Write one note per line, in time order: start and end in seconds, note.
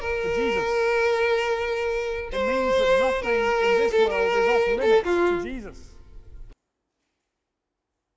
0.00 2.29 A#4
2.32 3.22 C5
3.22 3.90 A#4
3.91 4.09 A4
4.09 4.78 A#4
4.81 5.04 A4
5.04 5.50 F4